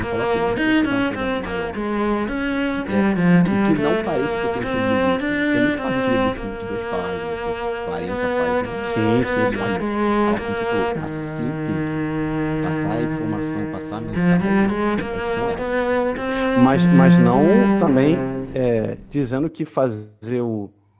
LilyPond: \new Staff \with { instrumentName = "cello" } { \time 4/4 \tempo 4 = 104 ais4 dis'8 cis'8 c'8 ais8 gis4 | cis'4 g8 f8 g8 a8 ais4 | c'4 d'4 c'4 ais4~ | ais2 b4 ais4 |
b8 ais8 gis4 ais4 dis4~ | dis1~ | dis8 f8 g8 gis8 ais4 b4 | c'4 f4 g4 c4 | }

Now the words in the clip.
Eu falo, ok, mas eu queria contar uma coisa maior. E que, é, e que não pareça que eu tô enchendo linguiça, né? Porque é muito fácil encher linguiça com 22 páginas, com 40 páginas, né? Sim, sim, sim. mole. Agora, como você falou, a síntese, passar a informação, passar a mensagem, é que são elas. Mas, mas não também é, dizendo que fazer o,